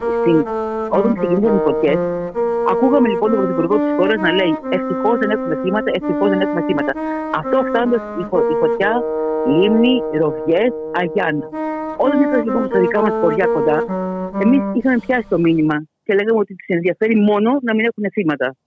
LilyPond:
\new Staff \with { instrumentName = "bassoon" } { \time 4/4 \tempo 4 = 130 ais4 a4 g8 f8 dis4 | f4 ais2 c'4 | d'4 dis'4 c'2~ | c'4 d'2 dis'4 |
c'4 gis4 ais4 dis4~ | dis1~ | dis4 dis'4 d'4 c'8 ais8 | a4 ais4 fis4 g4 | }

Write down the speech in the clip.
στην, όταν ξεκίνησαν οι φωτιές, ακούγαμε λοιπόν τον Πρωθυπουργό της χώρας να λέει Ευτυχώς δεν έχουμε θύματα, ευτυχώς δεν έχουμε θύματα. Αυτό φτάνοντας η, φω, η φωτιά, Λίμνη, Ροβιές, Αγιάννα. Όταν έφτασε λοιπόν στα δικά μας χωριά κοντά, εμείς είχαμε πιάσει το μήνυμα και λέγαμε ότι του ενδιαφέρει μόνο να μην έχουν θύματα